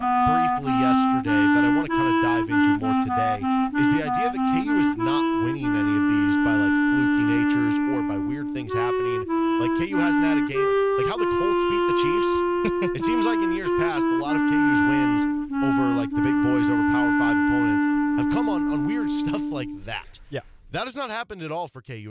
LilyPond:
\new Staff \with { instrumentName = "clarinet" } { \time 4/4 \tempo 4 = 97 b4 c'4 d'4 e'4 | d'8 c'8 b8 c'8 d'8 b8 c'8 d'8 | e'4 d'2.~ | d'2 fis'4 e'4 |
d'4 g'4 f'2~ | f'4 e'4 f'8 e'8 d'4~ | d'4 cis'4 d'2~ | d'1 | }